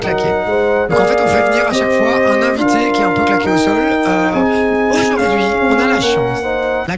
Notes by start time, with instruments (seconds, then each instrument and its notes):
0.00 tuba F#3, trombone D#4, horn A#4, trumpet F#5
0.45 tuba G#3, horn C5
0.88 tuba A#3, trombone G#4, horn D5, trumpet F5
1.70 tuba C4, trombone G4, horn C5, trumpet D#5
2.56 tuba D4, trombone F4, horn A#4, trumpet F5
3.43 tuba D#4, trombone D#4, trumpet G5
4.33 tuba C4, horn G#4, trumpet G#5
5.16 trombone C#4, tuba C#4, trumpet F5
5.60 tuba C4
6.00 tuba A#3, horn A#4, trumpet F#5
6.42 trombone D#4, horn C5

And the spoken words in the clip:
claqué. Donc, en fait, on fait venir à chaque fois un invité qui est un peu claqué au sol. Euh, Aujourd'hui, on a la chance, la